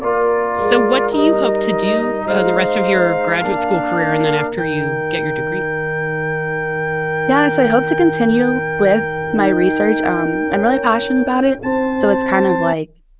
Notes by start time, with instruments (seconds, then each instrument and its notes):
0.00 tuba A#3, trombone F4, horn A#4, trumpet D5
0.58 tuba G#3
1.12 tuba G3, trombone D#4, trumpet D#5
2.26 tuba G#3, horn C5, trumpet F5
3.42 tuba A#3, trombone D4, horn A#4
4.52 tuba D#3, trombone D#4, trumpet G5
9.34 tuba D#4
10.46 tuba C#4
11.62 tuba C4, horn C5, trumpet A5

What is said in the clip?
So, what do you hope to do uh, the rest of your graduate school career and then after you get your degree? Yeah, so I hope to continue with my research. Um, I'm really passionate about it. So, it's kind of like